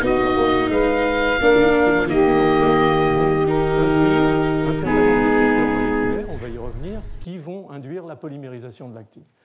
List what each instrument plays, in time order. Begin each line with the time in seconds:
0.00 tuba B3, viola D#4, saxophone F#4, oboe D#5
0.36 tuba A#3
0.69 tuba G#3, saxophone B4, oboe F5
1.40 tuba A#3, viola D4, saxophone A#4
2.06 tuba D#3, viola A#3, saxophone G4, oboe D#5
3.45 viola D#4, oboe A#4
4.83 tuba G#3, viola B3, saxophone D#4, oboe G#4